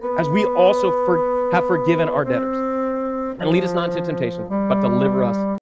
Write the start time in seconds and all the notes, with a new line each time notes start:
0.00 B3
2.23 C4
3.38 F3
4.48 G3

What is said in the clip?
as we also for, have forgiven our debtors. And lead us not into temptation, but deliver us